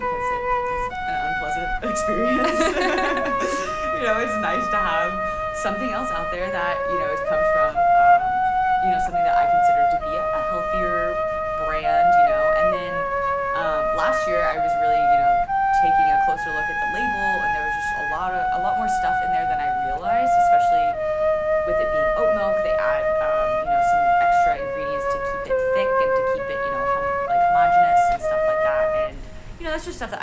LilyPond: \new Staff \with { instrumentName = "flute" } { \time 4/4 \tempo 4 = 66 b'4 fis''4 dis''4 cis''4 | dis''2. cis''4 | dis''8 f''8 fis''4 f''4 dis''4~ | dis''4 f''8 dis''8 cis''4 dis''4 |
f''4 g''4 gis''2 | fis''2 f''4 dis''4~ | dis''2 f''4 cis''4 | c''4 cis''4 f''4 dis''4 | }